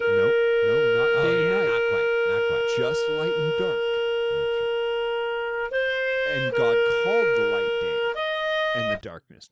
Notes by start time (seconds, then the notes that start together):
0.00 A#4
5.71 C5
6.52 A#4
8.14 D#5